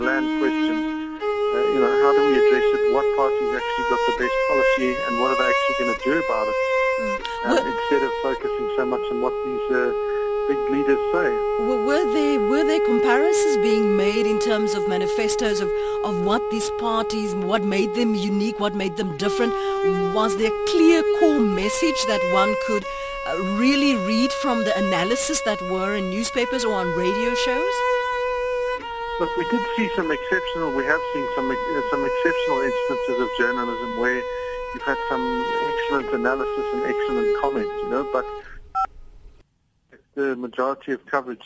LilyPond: \new Staff \with { instrumentName = "violin" } { \time 4/4 \tempo 4 = 50 dis'4 gis'2 ais'8 c''8 | cis''4 c''4 ais'4 gis'4~ | gis'1~ | gis'1 |
g'4 gis'4 c''4 cis''4~ | cis''2 b'2 | ais'4 b'2.~ | b'4 ais'4 gis'2 | }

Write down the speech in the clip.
land question. Uh, you know, how do we address it? What parties actually got the best policy, and what are they actually going to do about it? Mm. Uh, instead of focusing so much on what these uh, big leaders say. Were there were there comparisons being made in terms of manifestos of, of what these parties, what made them unique, what made them different? Was there a clear core message that one could uh, really read from the analysis that were in newspapers or on radio shows? Look, we did see some exceptional. We have seen some uh, some exceptional instances of journalism where you've had some excellent analysis and excellent comments. You know, but the majority of coverage.